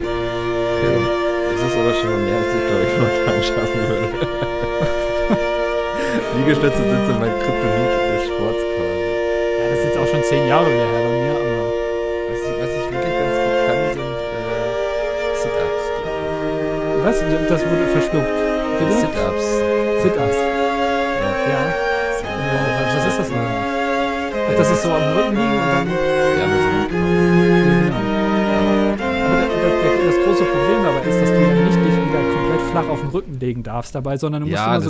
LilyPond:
<<
  \new Staff \with { instrumentName = "violin" } { \time 4/4 \tempo 4 = 58 d''4. dis''8 f''2 | d''2 dis''4 f''4 | d''1 | dis''8 f''4 d''2 dis''8~ |
dis''2.~ dis''8 f''8~ | f''8 g''4 gis''4 f''4 dis''8~ | dis''8 f''8 fis''4 gis''4 dis''4 | f''8 dis''8 cis''4 c''8 ais'4. | }
  \new Staff \with { instrumentName = "violin" } { \time 4/4 ais'2 c''2 | ais'2. c''4 | ais'1~ | ais'8 c''4 ais'2~ ais'8~ |
ais'4. gis'8 ais'8 c''4 cis''8~ | cis''4. dis''4 cis''4 c''8 | dis''8 cis''8 c''8 ais'8 gis'4 ais'4 | c''4. ais'8 a'4 f'4 | }
  \new Staff \with { instrumentName = "viola" } { \time 4/4 f'1~ | f'2 g'4 f'4~ | f'1~ | f'2 g'8 gis'4 g'8~ |
g'4 f'8 dis'4 gis'4.~ | gis'8 ais'4 gis'2~ gis'8~ | gis'4 fis'4 f'4 dis'8 d'8 | c'8 f'4. dis'8 cis'4. | }
  \new Staff \with { instrumentName = "cello" } { \time 4/4 ais,4 ais4 a2 | ais2 a8 g8 a4 | ais1~ | ais8 a4 ais2 dis8~ |
dis8 dis'8 cis'8 c'4 gis4 cis'8~ | cis'8 c'8 ais8 c'4 cis'4 gis8 | c'8 cis8 dis4 f4 g4 | a4 ais4 f4 ais,4 | }
>>